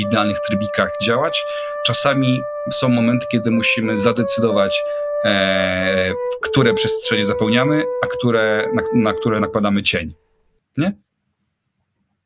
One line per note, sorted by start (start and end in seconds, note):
0.00 3.51 D5
3.51 3.83 C5
3.84 4.16 B4
4.16 4.47 C#5
4.47 5.75 D5
5.78 6.08 C#5
6.08 6.40 B4
6.41 7.03 A4
7.03 8.30 B4
8.30 9.58 A4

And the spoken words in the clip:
idealnych trybikach działać. Czasami są momenty, kiedy musimy zadecydować, e, które przestrzenie zapełniamy, a które, na, na które nakładamy cień. Nie?